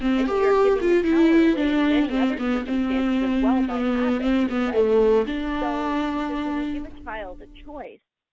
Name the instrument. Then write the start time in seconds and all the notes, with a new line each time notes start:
viola
0.00 C4
0.26 G4
0.81 F4
1.03 E4
1.56 D4
2.09 C4
2.38 B3
2.66 C4
3.68 B3
4.21 C4
4.49 B3
4.73 A3
5.26 D4